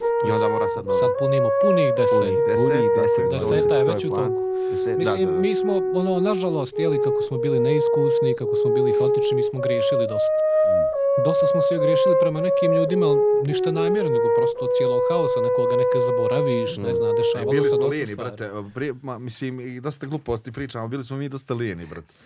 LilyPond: \new Staff \with { instrumentName = "horn" } { \time 4/4 \tempo 4 = 107 ais'4. b'8 cis''4. b'8 | ais'2 gis'4 fis'4~ | fis'1 | gis'4 ais'2 gis'4~ |
gis'4 cis''4 dis''4. cis''8~ | cis''4 c''4 cis''4 gis'4 | fis'8 gis'8 ais'4 b'2~ | b'2 ais'4 gis'4 | }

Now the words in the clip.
I onda mora sad novi. Sad punimo punih deset. Punih deset. Punih deset, Deseta je već u toku. Deset, Mislim, da, da, da. mi smo, ono, nažalost, jeli, kako smo bili neiskusni, kako smo bili haotični, mi smo griješili dosta. Mm. Dosta smo se ogriješili prema nekim ljudima, ali ništa namjerno, nego prosto od cijelog haosa, nekoga neke zaboraviš, ne zna, E, dešavalo bili se smo dosta lijeni, stvari. brate. Prije, ma, mislim, i dosta gluposti pričamo, bili smo mi dosta lijeni, brate.